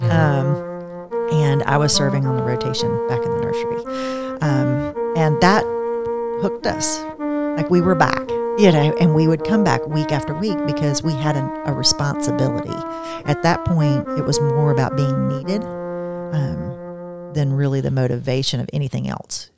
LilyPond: \new Staff \with { instrumentName = "bassoon" } { \time 4/4 \tempo 4 = 109 f2 ais4 a8 g8 | a4 ais2 c'4 | d'4 ais2. | dis'4 d'4 c'4 ais4~ |
ais4 dis4 dis'4 d'4 | dis'2 d'4 e'4 | f'8 e'8 d'8 c'8 ais4 c'4 | f1 | }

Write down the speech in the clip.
Mhm. Um, and I was serving on the rotation back in the nursery. Um, and that hooked us. Like we were back, you know, and we would come back week after week because we had an, a responsibility. At that point, it was more about being needed um, than really the motivation of anything else.